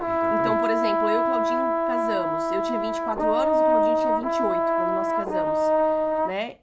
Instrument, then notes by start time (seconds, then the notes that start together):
trombone
0.00 E4
3.18 D#4
4.22 E4
5.28 D#4